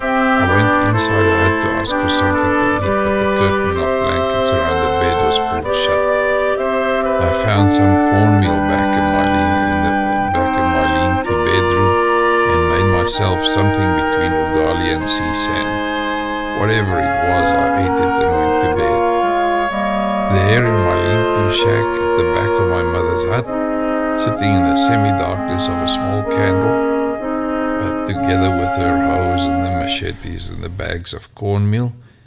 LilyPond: <<
  \new Staff \with { instrumentName = "flute" } { \time 4/4 \tempo 4 = 64 e''8 d''8 c''4 d''2 | e''4 fis''4 d''4 e''4 | fis''4 g''2. | ais''2 g''2 |
gis''2 f''4 fis''4 | f''4 dis''2 cis''4~ | cis''4 dis''4 f''4 dis''4~ | dis''2 f''2 | }
  \new Staff \with { instrumentName = "oboe" } { \time 4/4 g'4 a'4 g'8 a'8 b'4 | c''2 d''4 c''8 b'8 | a'4 b'2 c''4 | d''2 ais'2 |
c''2 gis'4 ais'8 c''8 | cis''2 c''4 ais'4~ | ais'4 gis'2.~ | gis'1 | }
  \new Staff \with { instrumentName = "clarinet" } { \time 4/4 c'8 d'8 e'4 d'4 g'4~ | g'4 a'4 g'2 | d'2. dis'4 | f'2 dis'2~ |
dis'2 cis'4. dis'8 | f'4 ais4 f'2~ | f'4 dis'4 cis'4 c'4 | cis'4 dis'4 cis'2 | }
  \new Staff \with { instrumentName = "bassoon" } { \time 4/4 c'8 b8 a4 b4 g4 | c'4. a8 b4 c'4 | d'4 g2 c'4 | ais2 dis'4 dis4 |
gis2 cis'8 b8 ais4~ | ais8 gis8 g4 a4 ais4~ | ais4 c'4 cis'4 gis4 | ais4 c'4 cis'2 | }
>>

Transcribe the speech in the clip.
I went inside her hut to ask for something to eat, but the curtain of blankets around the bed was pulled shut. I found some cornmeal back in my lean in the back in my lean-to bedroom and made myself something between ugali and sea sand. Whatever it was, I ate it and went to bed. There in my lean-to shack at the back of my mother's hut, sitting in the semi-darkness of a small candle, uh, together with her hoes and the machetes and the bags of cornmeal,